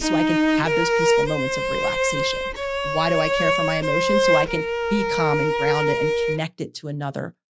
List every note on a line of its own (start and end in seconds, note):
0.01 0.64 D#4
0.64 1.26 A#4
1.26 2.53 C5
2.55 3.82 C#5
3.82 4.46 C5
4.46 6.37 A#4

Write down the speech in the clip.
So I can have those peaceful moments of relaxation. Why do I care for my emotions? So I can be calm and grounded and connected to another